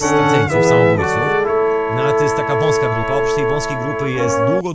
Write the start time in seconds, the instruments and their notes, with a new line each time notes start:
0.00 tuba D3, trombone C#4, horn A4, trumpet F#5
0.49 tuba E3, trombone B3, horn G#4, trumpet E5
0.95 tuba F#3, trombone F#4, horn A4, trumpet D5
1.23 tuba G#3
1.43 tuba A3, trombone E4, trumpet C#5
4.15 tuba A#3, trombone C#4, horn C#5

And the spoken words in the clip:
straceńców, samobójców. No ale to jest taka wąska grupa. Oprócz tej wąskiej grupy jest długo,